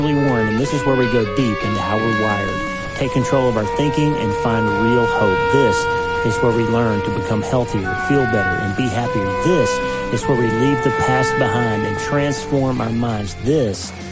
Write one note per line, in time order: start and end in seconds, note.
0.00 0.60 A4
0.63 1.23 B4
1.24 3.02 C#5
3.02 3.62 B4
3.62 7.82 A#4
7.83 9.02 F#4
9.02 10.21 B4
10.21 12.61 A4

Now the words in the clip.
Lee Warren, and this is where we go deep into how we're wired, take control of our thinking, and find real hope. This is where we learn to become healthier, feel better, and be happier. This is where we leave the past behind and transform our minds. This